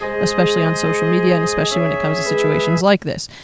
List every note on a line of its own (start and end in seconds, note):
0.00 1.70 G#3
0.00 2.81 G#4
0.00 1.68 C5
0.00 1.70 D#5
1.68 2.25 C#4
1.68 2.25 C#5
1.68 2.81 E5
2.25 2.81 G#3
2.25 2.81 B4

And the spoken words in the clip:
especially on social media and especially when it comes to situations like this.